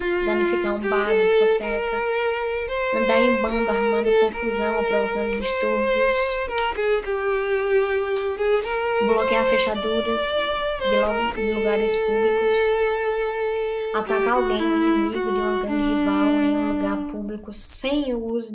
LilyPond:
\new Staff \with { instrumentName = "violin" } { \time 4/4 \tempo 4 = 111 f'4. g'8 a'4 ais'4~ | ais'4 c''4. ais'4 a'8 | ais'2 c''2 | ais'8 gis'8 g'2~ g'8 gis'8 |
ais'4 c''4 d''2 | c''8 ais'8 a'2.~ | a'2 g'8 fis'8 e'4 | fis'4 d'2. | }